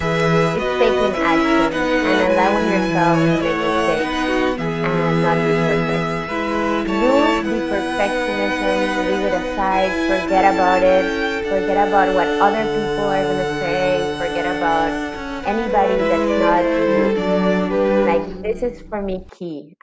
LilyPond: <<
  \new Staff \with { instrumentName = "violin" } { \time 4/4 \tempo 4 = 105 e''4 dis''4 e''4 fis''4 | gis''2 fis''2 | e''1 | a''4 fis''2.~ |
fis''4 gis''4 a''4 g''4 | fis''1~ | fis''1 | e''8 d''8 c''4 d''4 b'4 | }
  \new Staff \with { instrumentName = "violin" } { \time 4/4 b'2~ b'8 ais'8 b'4~ | b'4. cis''16 dis''16 cis''4 b'8 fis'8 | gis'2. b'4 | cis''4 b'2.~ |
b'2 a'2~ | a'1~ | a'2. b'4~ | b'4 a'2 g'4 | }
  \new Staff \with { instrumentName = "viola" } { \time 4/4 gis'4 fis'4 e'4 dis'4 | e'2. dis'4 | b2. e'4~ | e'2 dis'2~ |
dis'4 e'2. | d'1~ | d'1 | e'2 d'2 | }
  \new Staff \with { instrumentName = "cello" } { \time 4/4 e4 b4 cis'4 b8 a8 | gis8 fis8 e4 a4 b4 | e2. gis4 | a4 b2.~ |
b4 e'4 cis'2 | d'2 d2~ | d4 d'4. cis'8 b8 a8 | gis4 a8 g8 fis4 g4 | }
>>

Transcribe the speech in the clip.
it's taking action and allowing yourself to make mistakes and not be perfect. Lose the mm. perfectionism, leave it aside, forget about it, forget about what other people are going to say, forget about anybody that's not you. Like, mm. this is mm. for me key.